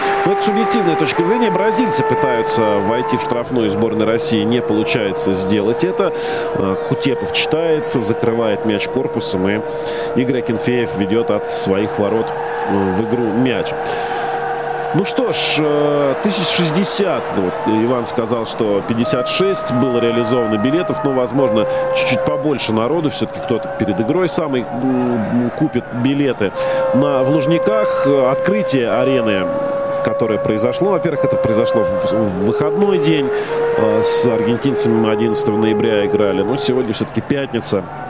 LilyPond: \new Staff \with { instrumentName = "horn" } { \time 4/4 \tempo 4 = 52 g'4 a'2 ais'4~ | ais'1~ | ais'1~ | ais'1~ |
ais'8 dis''2 c''4 cis''8~ | cis''2. c''4~ | c''4 cis''2 c''4 | gis'4 ais'4 gis'2 | }